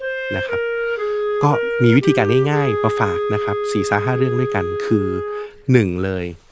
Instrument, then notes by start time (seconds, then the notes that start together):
clarinet
0.00 C5
0.49 A#4
0.97 G#4
1.49 A#4
2.00 G4
2.50 G#4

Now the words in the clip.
นะครับก็มีวิธีการง่ายๆมาฝากนะครับสี่สาห้าเรื่องด้วยกันคือหนึ่งเลย